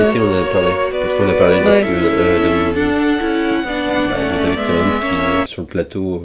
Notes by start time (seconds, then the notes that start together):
0.00 A#3 F#4 C#5
0.91 B3 B4 D5
1.80 C#4 E4 A4 E5
2.74 D4 F#5
3.19 C#4 E4
3.63 B3 D4 D5
4.12 A3 C#4
4.55 G#3 B3 E5
5.00 A#3 C#4 C#5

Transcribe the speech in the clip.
de- si, si, on en a parlé, parce qu'on a parlé de, Ouais. Steven- euh, de, bah, de David Tennant qui, euh, sur le plateau...